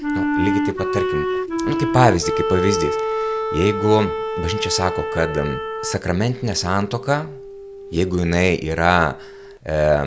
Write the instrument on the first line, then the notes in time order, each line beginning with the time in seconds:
clarinet
0.00 D4
0.74 F#4
1.47 E4
2.20 A4
5.99 G4